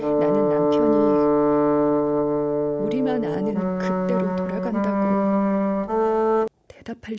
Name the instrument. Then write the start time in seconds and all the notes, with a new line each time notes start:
bassoon
0.00 D3
3.54 F#3
4.72 G3
5.87 A3